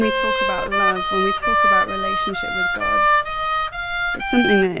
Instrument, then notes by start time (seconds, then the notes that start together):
oboe
0.00 C5
0.70 D5
0.95 D#5
1.41 D5
1.87 D#5
2.32 F5
2.79 D5
3.24 D#5
3.71 F5
4.19 G5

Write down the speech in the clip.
we talk about love, when we talk about relationship with God, it's something that